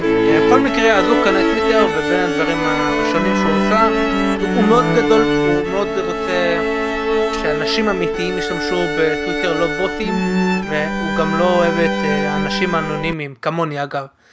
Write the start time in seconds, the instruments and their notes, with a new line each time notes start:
0.00 cello A2, viola C#4, violin E4 A4
0.64 cello A3, violin A4 E5
0.94 cello B3, viola D4
1.26 cello C#4, viola E4
1.58 cello A3, viola C#4
1.86 cello D4, viola D4, violin F#5
2.22 cello C#4
2.51 cello B3, violin B4
2.86 cello A3
3.13 cello G3, violin E5
3.76 cello A3, viola C#4, violin A4
4.11 cello G3
4.39 cello F#3, viola D4, violin F#5
4.71 cello E3
5.01 cello D3
5.63 cello A3, viola C#4, violin E5
8.13 viola D4, cello D4, violin F#5
10.03 cello F#3, violin A5
10.61 cello G3, violin B4 G5